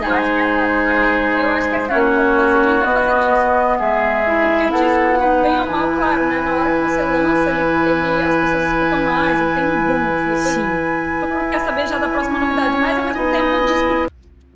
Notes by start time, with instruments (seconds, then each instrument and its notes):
0.00 bassoon G#3, clarinet D#4, oboe G#4, flute C5
1.88 bassoon A#3, clarinet C#4, oboe F#4, flute C#5
2.84 clarinet B3, bassoon B3, flute D#5
3.78 bassoon G#3, oboe G#4, flute E5
4.26 clarinet E4
4.70 bassoon B3, oboe A4, flute F#5
5.19 clarinet D#4, oboe B4
5.66 bassoon E3, clarinet E4, flute G#5
11.27 bassoon E4
12.21 bassoon C#4, oboe C#5
13.13 bassoon B3, clarinet D#4, oboe D#5
13.62 clarinet E4